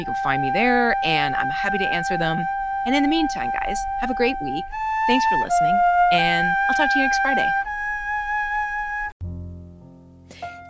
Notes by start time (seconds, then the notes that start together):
0.00 G5
4.71 A5
5.48 F5
6.17 G5
7.64 G#5